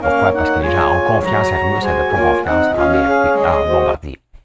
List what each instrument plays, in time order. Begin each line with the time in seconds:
0.00 double bass A#3, saxophone C#4, horn C#5, clarinet F5
0.33 saxophone D#4, clarinet F#5
0.61 double bass G#3, saxophone F4, clarinet G#5
1.23 double bass F#3, saxophone F#4, clarinet A#5
1.81 double bass G#3, horn C5, clarinet G#5
2.14 double bass A#3, saxophone F4, horn C#5
2.44 double bass C4, saxophone D#4, horn D#5, clarinet F#5
2.73 double bass C#4, saxophone F4, clarinet F5
2.88 saxophone F#4
3.04 saxophone G#4, horn C#5
3.34 double bass G#3, clarinet D#5
3.65 saxophone F#4, horn C5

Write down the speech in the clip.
Pourquoi? Parce que les gens ont confiance. Airbus n'avait pas confiance en BRP, en Bombardier